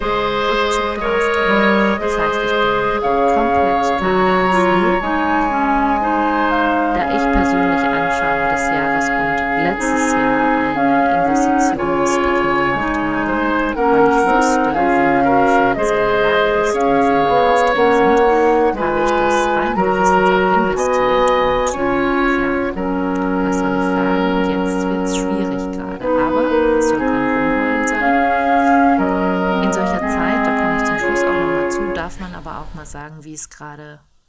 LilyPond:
<<
  \new Staff \with { instrumentName = "flute" } { \time 4/4 \tempo 4 = 60 dis''2. f''4 | ais''4 gis''4. f''4.~ | f''4.~ f''16 gis''4 f''8 fis''8 gis''16~ | gis''4.~ gis''16 fis''4 f''4 dis''16~ |
dis''8. f''4 fis''4 gis''4 ais''16~ | ais''8. gis''4. fis''4.~ fis''16~ | fis''1 | f''4 dis''2 cis''4 | }
  \new Staff \with { instrumentName = "oboe" } { \time 4/4 c''4 cis''4 c''4 cis''4~ | cis''2 c''4 gis'4~ | gis'2.~ gis'8. cis''16~ | cis''4~ cis''16 c''8 ais'4 gis'8 ais'8 c''16~ |
c''8. cis''2 b'4 ais'16~ | ais'8. dis''4 cis''4 ais'4~ ais'16~ | ais'2 b'4 gis'4~ | gis'4 ais'4 gis'2 | }
  \new Staff \with { instrumentName = "clarinet" } { \time 4/4 gis'4 ais'4 gis'2 | fis'8 f'8 dis'8 cis'8 dis'4 cis'4~ | cis'4.~ cis'16 dis'4 cis'8 dis'8 f'16~ | f'8. dis'4 cis'8 dis'8 f'8 fis'8 gis'16~ |
gis'4.~ gis'16 cis'8 dis'8 f'4 fis'16~ | fis'4.~ fis'16 f'4 cis'4~ cis'16~ | cis'2 dis'2 | cis'4. c'16 ais16 c'4 f'4 | }
  \new Staff \with { instrumentName = "bassoon" } { \time 4/4 gis4. g8 gis4 cis4 | fis4 gis2 cis4~ | cis4.~ cis16 c'4 cis'4 cis16~ | cis8. gis4 ais8 c'8 cis'4 gis16~ |
gis8. cis'8 b8 ais4 gis4 fis16~ | fis8. b4 cis'4 fis4~ fis16~ | fis2 b8 ais8 c'4 | cis'4 fis4 gis4 cis4 | }
>>